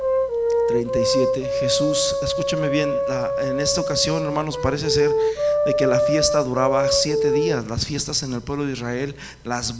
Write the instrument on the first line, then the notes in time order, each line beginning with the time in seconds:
horn
0.00 C5
0.28 A#4
0.85 C5
1.40 C#5
4.50 B4
4.81 A4
5.36 D5
6.52 C#5
7.06 A4